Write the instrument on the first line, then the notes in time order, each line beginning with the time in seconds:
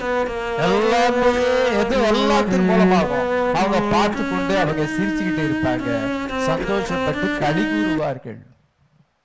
cello
0.00 B3
0.26 A#3
0.81 B3
1.37 A#3
1.93 G#3
2.47 F#3
3.01 B3
3.58 G#3
4.14 C#4
4.53 D4
4.69 D#4
5.79 C#4
6.29 C4
6.63 A#3
6.88 C4
7.14 D4
7.44 D#4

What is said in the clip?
எல்லாமே எது எல்லாத்தின் மூலமாகும். அவங்க பார்த்து கொண்டு அவங்க சிரிச்சுக்கிட்டு இருப்பாங்க. சந்தோஷப்பட்டு களி கூறுவார்கள்.